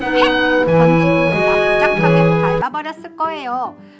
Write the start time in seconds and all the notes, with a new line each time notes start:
0.00 B3 D#4 B4 F#5
0.66 E3 E4 G#5
1.00 C#5
1.31 G#3 F#4 D#5
1.97 E3 G#4 C#5
2.30 B4